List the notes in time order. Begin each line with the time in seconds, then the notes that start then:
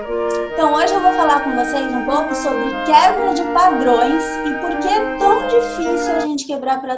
0.00 A#3 A#4 D5
0.07 F4
0.47 D#3 D#4 D#5
0.94 G5
1.40 D#4
2.05 D4
2.27 C4 C5
2.49 A#3
2.71 G#3 F5
3.15 A#3 D4 A#4
3.59 D#3 D#4 G5
4.49 D#4
4.71 D4
4.94 C4 C5
5.18 A#3
5.38 G#3 F5
5.82 A#3 D4 A#4
6.04 G#4